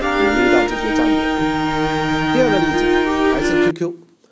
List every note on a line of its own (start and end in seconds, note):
0.00 0.67 D4
0.00 0.35 G4
0.00 3.71 A#4
0.00 0.68 F5
0.35 0.69 F4
0.69 1.36 D#4
0.69 2.72 D#4
0.69 3.71 G5
1.39 2.71 D#3
2.71 3.38 D#4
2.71 3.05 F4
3.05 3.39 G4
3.39 3.71 D4
3.39 3.71 F4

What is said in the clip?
引入到这些站点的。第二个例子 还是 QQ，